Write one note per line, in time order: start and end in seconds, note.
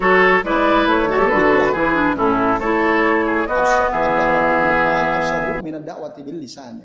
0.00 0.42 F#3
0.00 0.43 F#4
0.00 0.44 A4
0.00 0.43 C#5
0.43 0.86 G#3
0.43 1.08 E4
0.43 1.09 B4
0.43 0.88 D5
0.86 1.29 A3
0.86 1.29 C#5
1.08 1.19 F#4
1.08 1.72 A4
1.19 1.29 G4
1.29 1.72 D3
1.29 1.75 F#4
1.29 2.16 B4
1.72 2.16 E3
1.72 1.94 E4
1.72 2.15 G#4
1.94 2.15 D4
2.15 2.59 A2
2.15 2.58 C#4
2.15 2.59 E4
2.15 2.59 A4
2.59 3.46 A3
2.59 3.48 E4
2.59 3.25 A4
2.59 3.46 C#5
3.26 3.47 G#4
3.46 3.90 B3
3.46 5.61 B3
3.46 3.91 F#4
3.46 3.89 D#5
3.91 5.61 E3
3.91 5.61 G#4
3.91 5.61 E5